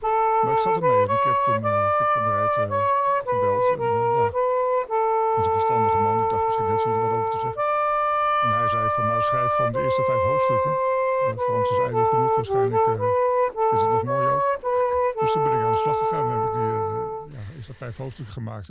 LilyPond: \new Staff \with { instrumentName = "saxophone" } { \time 4/4 \tempo 4 = 111 a'4. b'8 cis''4 d''4~ | d''4 cis''4 b'4 ais'4 | b'4 a'2.~ | a'2 d''2~ |
d''2 c''2~ | c''4 b'4 a'4 g'8 a'8 | b'4 a'4 cis''4 b'4 | a'1 | }